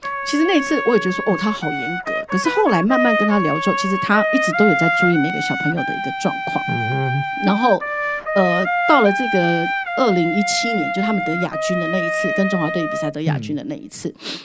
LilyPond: \new Staff \with { instrumentName = "trumpet" } { \time 4/4 \tempo 4 = 146 cis''1 | fis''4 dis''8 cis''8 b'8 cis''8 dis''4 | cis''2 dis''4 f''4~ | f''8 fis''4. g''2~ |
g''2. d''4 | dis''4 f''4 g''2 | f''1 | dis''1 | }